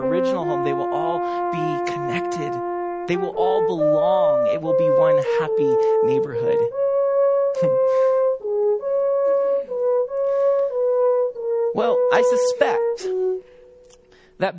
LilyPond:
\new Staff \with { instrumentName = "horn" } { \time 4/4 \tempo 4 = 143 c'4 f'2.~ | f'2.~ f'8 g'8 | a'4 d''2 c''4~ | c''8 ais'8 a'2 ais'4 |
cis''2 c''2 | gis'4 cis''2 b'4 | cis''4. b'4. ais'4 | b'2 ais'4 fis'4 | }